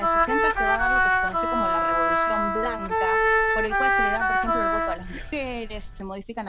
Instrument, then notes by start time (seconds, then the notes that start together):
oboe
0.00 E4
0.27 A4
0.55 G4
0.78 F#4
1.32 E4
2.89 A4
3.69 G4
4.19 F#4
4.45 E4